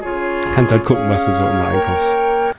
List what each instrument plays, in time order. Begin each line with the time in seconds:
0.00 bassoon C#3, clarinet F4, oboe G#4, flute C#5
0.87 bassoon C#4, clarinet G#4, oboe C#5, flute F5
1.70 bassoon A#3, clarinet A#4, flute G5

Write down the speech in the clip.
kannst halt gucken, was du so immer einkaufst.